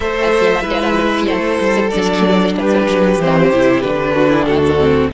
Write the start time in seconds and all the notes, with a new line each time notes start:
0.00 A3 A4 C5 E5
0.61 G#3 E4 B4
1.26 A3 A4 C5
1.60 G3
1.90 F#3 D4 D5
2.56 G3 G4 B4
2.89 F#3
3.18 E3 C4 C5
3.50 C3 E4
3.81 D3 D4 B4
4.14 F#4
4.29 E4
4.45 D2 F#4 A4
4.78 C4